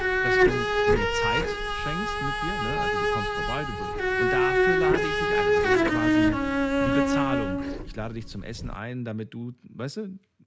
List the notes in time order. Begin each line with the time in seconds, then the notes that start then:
0.00 F#4
0.48 G#4
0.95 A#4
1.43 G#4
3.99 F#4
4.95 G#4
5.64 F#4
5.75 E4
5.88 D#4
6.32 C#4